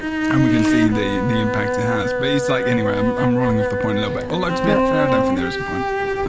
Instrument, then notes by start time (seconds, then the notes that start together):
cello
0.00 D#4
0.90 B3
4.48 C4
5.37 G4